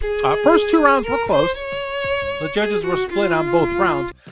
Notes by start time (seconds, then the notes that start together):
0.01 G#4
1.03 A#4
1.32 C5
1.55 C#5
2.59 G#4
2.83 F#4
3.10 F4